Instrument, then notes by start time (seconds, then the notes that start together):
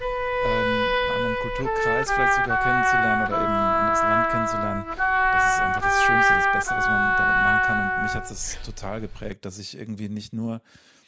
oboe
0.00 B4
1.64 A4
2.06 G4
2.48 F#4
3.29 E4
4.97 F#4
5.81 G4
6.66 F#4